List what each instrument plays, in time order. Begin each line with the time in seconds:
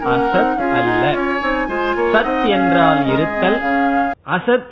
0.00 bassoon A#3, clarinet C#4, oboe A#4, flute F#5
0.30 bassoon C4, clarinet D#4
0.56 bassoon C#4, clarinet F4, oboe G#4, flute F5
0.84 bassoon D#4, flute F#5
1.12 bassoon C#4, oboe C#5, flute G#5
1.40 bassoon C4, clarinet D#4
1.67 bassoon G#3, clarinet F4, oboe C5
1.95 bassoon A#3, oboe C#5
2.21 bassoon C4, clarinet D#4, oboe D#5, flute F#5
2.48 clarinet C#4, bassoon C#4, oboe G#4, flute F5
3.03 bassoon G#3, oboe A#4, flute D#5
3.19 oboe G#4
3.34 clarinet C4
3.59 bassoon C#3, clarinet C#4, flute F5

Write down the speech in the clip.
அசத் அல்ல. சத் என்றால் இருத்தல் அசத்